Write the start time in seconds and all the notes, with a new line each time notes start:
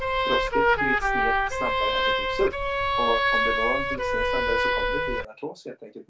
0.00 C5
0.52 A#4
0.77 G#4
1.00 G4
1.50 C5
2.52 C#5
3.98 B4